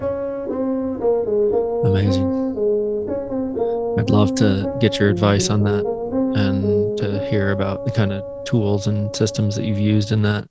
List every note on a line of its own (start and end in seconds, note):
0.00 0.49 C#4
0.49 0.99 C4
1.00 1.25 A#3
1.25 1.51 G#3
1.52 2.02 A#3
2.04 2.54 C4
2.54 3.05 G#3
3.07 3.29 C#4
3.29 3.54 C4
3.55 4.05 A#3
4.05 4.56 C4
4.61 5.07 C#4
5.07 5.33 F3
5.36 5.59 F#3
5.59 5.84 G#3
5.84 6.09 A#3
6.11 6.61 C4
6.61 7.11 G#3
7.11 10.16 C#4